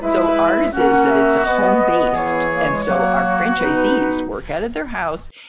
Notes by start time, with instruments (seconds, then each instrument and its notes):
0.00 bassoon G#3, clarinet E4, oboe B4, flute E5
0.71 bassoon A#3, clarinet C#4, oboe F#4, flute F#5
1.08 flute E5
1.43 clarinet B3, bassoon B3, flute D#5
2.12 bassoon E3, oboe G#4, flute C#5
2.52 clarinet A#3
2.68 clarinet G#3
2.86 bassoon F#3, clarinet A#3, oboe F#4
3.57 bassoon B2, clarinet D#4, flute B4